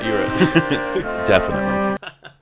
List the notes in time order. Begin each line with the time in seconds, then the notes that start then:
0.00 C4 D#4 G4 C5
0.50 A#3 D4
1.01 A3 C4 F4 D#5
1.50 G3 G4 D5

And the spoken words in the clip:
You're it. Definitely.